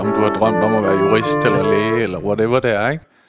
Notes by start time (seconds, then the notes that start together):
0.00 G3 C#4 E4 A4
0.41 F3 D4 A4 D5
0.80 E3 E4 G4 C#5
1.20 D3 F4 A4 D5
1.60 A3 E4 C#5